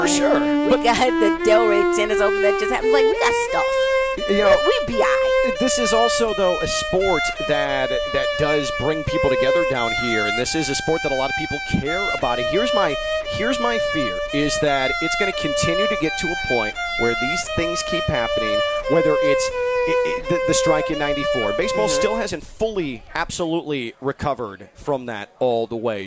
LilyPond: \new Staff \with { instrumentName = "violin" } { \time 4/4 \tempo 4 = 86 d'4. e'8 f'4 g'4 | a'8 ais'8 c''4 d''4 c''4 | d''4 dis''4 f''8 dis''8 d''4~ | d''4 c''4 f''4 g''4~ |
g''4 f''8 dis''8 d''8 dis''8 d''4~ | d''8 dis''8 f''4 d''4 g''4 | f''4 dis''4 d''4 c''4 | b'4 c''4 d''4 c''4 | }